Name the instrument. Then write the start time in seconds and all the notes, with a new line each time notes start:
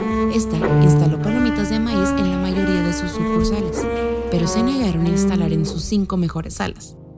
double bass
0.00 A3
0.66 D3
1.26 D4
1.87 C#4
2.55 D4
3.13 A3
3.80 A#3
4.41 F#3
5.04 G3